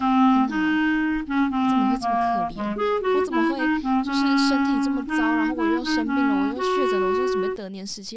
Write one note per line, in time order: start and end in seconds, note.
0.00 0.49 C4
0.49 1.24 D#4
1.27 1.50 C#4
1.50 2.00 C4
2.00 2.50 A#3
2.55 2.76 G#3
2.76 3.01 G#4
3.01 3.26 F#4
3.29 3.54 E4
3.55 3.80 D#4
3.80 4.04 C4
4.04 5.04 C#4
5.06 5.54 D#4
5.54 5.80 E4
5.81 6.04 D#4
6.04 6.54 C#4
6.56 7.56 F#4